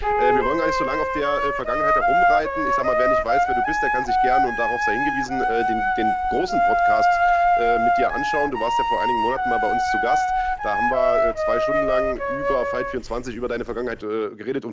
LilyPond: \new Staff \with { instrumentName = "flute" } { \time 4/4 \tempo 4 = 148 gis'4 c''2 cis''4 | dis''4 f''4 cis''4 dis''4 | f''8 fis''8 gis''4 fis''4 gis''4~ | gis''4 fis''2. |
f''1 | gis''4 ais''2 fis''4~ | fis''2 gis''4 e''4 | dis''2 cis''2 | }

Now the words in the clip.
äh, wir wollen gar nicht so lange auf der äh, Vergangenheit herumreiten. Ich sage mal, wer nicht weiß, wer du bist, der kann sich gerne und darauf sei hingewiesen, äh, den, den großen Podcast mit dir anschauen. Du warst ja vor einigen Monaten mal bei uns zu Gast. Da haben wir zwei Stunden lang über Fight 24 über deine Vergangenheit äh, geredet und